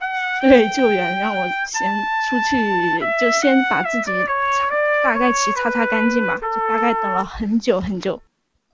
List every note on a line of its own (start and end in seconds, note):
0.00 0.41 F#5
0.41 1.69 G5
1.73 3.00 A5
3.00 3.41 E5
3.41 3.84 F#5
3.84 4.05 E5
4.06 4.27 D5
4.27 4.69 C#5
4.69 5.12 D5
5.13 5.55 C#5
5.55 6.41 B4
6.41 7.27 A4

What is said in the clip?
对救援，让我先出去，就先把自己擦大概其擦擦干净吧，就大概等了很久很久。